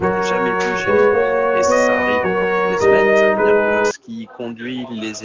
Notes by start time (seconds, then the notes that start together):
0.00 F#3 F#4 A#4 C#5
0.86 G#3 B4
1.12 A#3 C#5
1.66 B3 D#5
1.96 B4
2.22 F#3 A#4 C#5
2.80 G3 D#4 D#5
3.37 G#3 G#4 B4